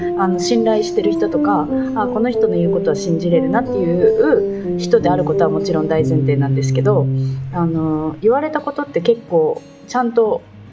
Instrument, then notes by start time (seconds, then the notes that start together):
tuba
0.00 F4
1.00 E4
1.31 D4
1.68 C4
1.99 B3
2.32 A3
2.62 G3
3.31 C4
3.65 B3
3.99 A3
4.32 G3
4.63 F3
4.99 D3
5.30 G3
5.97 C3